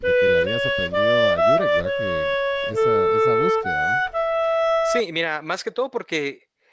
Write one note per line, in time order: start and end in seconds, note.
0.02 0.45 B4
0.45 0.90 C#5
0.91 1.36 D5
1.36 1.59 E5
1.59 1.82 D5
1.83 2.74 C#5
2.74 3.63 A4
3.63 4.08 F#5
4.12 5.00 E5